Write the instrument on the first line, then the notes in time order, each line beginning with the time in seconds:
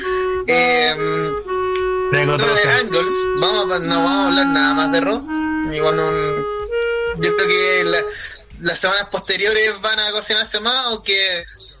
clarinet
0.00 F#4
0.44 B3
0.94 G#4
1.45 F#4
2.38 G#4
2.86 F#4
3.82 C#4
5.23 D#4
5.75 G#4
6.68 A#4
7.17 G#4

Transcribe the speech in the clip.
Eh, de Angle, vamos a, no vamos a hablar nada más de Raw. Igual no- yo creo que la- las semanas posteriores van a cocinarse más, aunque